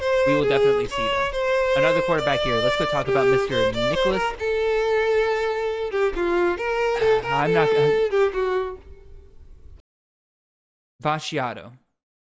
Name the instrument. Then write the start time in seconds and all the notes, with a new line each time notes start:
violin
0.00 C5
0.41 G#4
0.90 C#5
1.32 C5
2.17 D5
3.05 G4
3.51 C5
3.74 D5
3.94 C5
4.12 A#4
4.39 A4
5.90 G4
6.15 F4
6.57 A#4
7.00 A4
7.22 A#4
7.45 A4
8.10 G4
8.33 F#4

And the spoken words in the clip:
We will definitely see though. Another quarterback here. Let's go talk about Mr. Nicholas I'm not uh, uh,